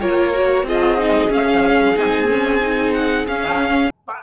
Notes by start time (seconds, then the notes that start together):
0.00 A#3 F4 A#4 C#5
0.32 F#4
0.63 C4 F4 G#4 D#5
0.97 D#4
1.29 C#4 F5
1.95 C4 D#4 G#5
2.28 C#4
2.61 D#4
2.93 F#5
3.27 C#4 F5